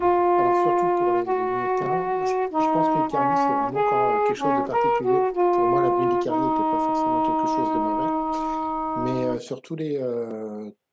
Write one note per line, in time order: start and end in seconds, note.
0.00 1.23 F4
1.23 2.48 F#4
2.50 3.09 D#4
3.09 3.71 C#4
3.72 4.34 G#4
4.36 4.67 C#4
4.71 5.01 A#4
5.01 5.32 F#4
5.32 6.25 F4
6.25 9.37 D#4